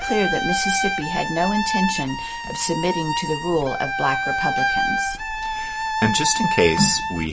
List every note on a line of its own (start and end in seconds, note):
0.00 1.01 G5
1.01 2.05 A5
2.07 3.62 A#5
3.65 5.18 G5
5.18 7.25 A5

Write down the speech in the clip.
clear that Mississippi had no intention of submitting to the rule of black Republicans. And just in case we